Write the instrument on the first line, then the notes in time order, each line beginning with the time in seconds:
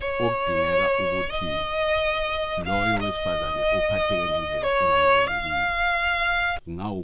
violin
0.00 C#5
1.29 D#5
2.65 F5
3.00 D#5
4.63 C#5
5.27 F5